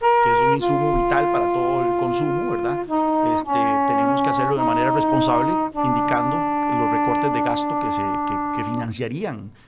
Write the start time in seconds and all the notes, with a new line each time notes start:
0.01 A#4
0.57 F4
2.86 D#4
3.43 C#4
4.55 D#4
5.71 D4